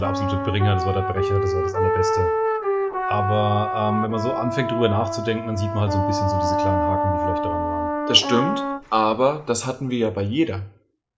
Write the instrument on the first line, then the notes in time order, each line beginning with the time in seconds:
trombone
0.00 C#4
0.59 F#4
1.15 G4
1.74 A4
2.62 G4
2.93 F#4
4.10 E4
5.86 D4
8.23 C#4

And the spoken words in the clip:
der absolute Bringer, das war der Brecher, das war das Allerbeste. Aber ähm, wenn man so anfängt, drüber nachzudenken, dann sieht man halt so ein bisschen so diese kleinen Haken, die vielleicht dran waren. Das stimmt, aber das hatten wir ja bei jeder.